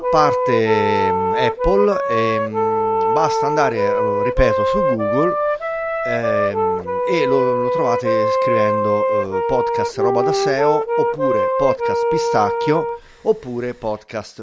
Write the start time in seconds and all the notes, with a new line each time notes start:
0.00 B4
0.62 A4
1.56 B4
1.87 C#5
2.50 A4
3.73 B4
4.34 C5
4.96 D5
5.59 E5
6.20 D5
6.50 A4
6.84 B4
8.02 C5
9.29 A#4
9.94 G4
10.55 A4
10.84 A#4
11.17 C5
11.77 A#4